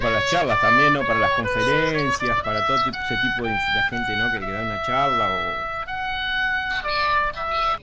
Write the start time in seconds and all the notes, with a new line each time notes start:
0.00 C#5
0.49 D5
0.99 C#5
1.43 B4
1.93 C#5
2.19 D5
2.43 E5
2.92 F#5
3.43 G5
3.91 F#5
4.40 E5
5.86 F#5
6.83 D5
7.35 E5